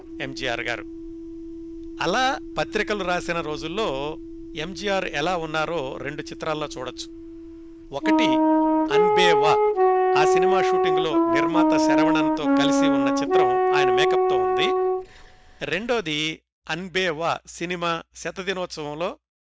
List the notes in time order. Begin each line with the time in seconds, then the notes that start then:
0.00 E4
8.00 D#4
8.89 G#4
9.72 F#4
11.07 E4
11.50 D#4
12.39 C#4
13.27 F#4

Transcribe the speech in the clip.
ఎంజీఆర్ గారు. అలా పత్రికలు రాసిన రోజుల్లో ఎంజీఆర్ ఎలా ఉన్నారో రెండు చిత్రాల్లో చూడొచ్చు. ఒకటి అన్బేవా ఆ సినిమా షూటింగులో నిర్మాత శరవణన్తో కలిసి ఉన్న చిత్రం ఆయన మేకప్తో ఉంది. రెండోది అన్బేవా సినిమా శతదినోత్సవంలో